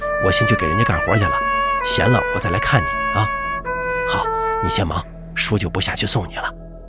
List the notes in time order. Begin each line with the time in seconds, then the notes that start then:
0.00 D5
0.59 C#5
0.91 D5
1.07 E5
1.20 C#5
1.80 B4
2.42 C#5
3.64 B4
4.23 A4